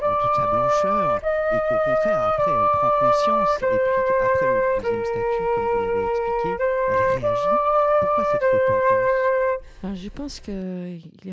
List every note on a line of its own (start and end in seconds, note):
0.00 1.20 D5
1.22 2.38 D#5
2.38 3.58 D5
3.61 4.81 C5
4.83 6.58 A#4
6.58 7.18 C5
7.22 8.40 D5
8.40 9.60 C5